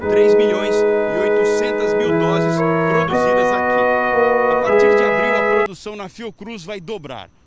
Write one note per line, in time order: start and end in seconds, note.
0.00 2.03 G#3
0.00 2.07 D#4
0.00 2.56 G#4
0.00 2.57 B4
2.03 3.07 E3
2.03 3.08 E4
2.56 3.08 A#4
2.56 3.09 C#5
3.08 4.12 B3
3.08 4.64 F#4
3.08 5.66 B4
3.08 4.65 D#5
4.12 4.64 A#3
4.65 5.66 G#3
4.65 5.66 G#4
4.65 5.66 E5